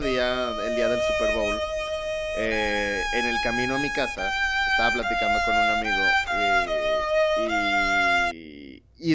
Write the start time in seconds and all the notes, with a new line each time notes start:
0.02 D#5
2.50 G#5
4.17 G5
5.02 F5
5.83 G5
6.27 F5
6.67 D#5
7.48 F5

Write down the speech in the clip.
día, el día del Super Bowl, eh, en el camino a mi casa, estaba platicando con un amigo eh, y, y